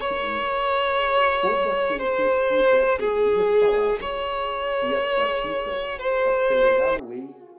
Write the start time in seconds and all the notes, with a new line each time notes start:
0.00 C#5
1.99 C5
2.99 G#4
4.01 C#5
5.99 C5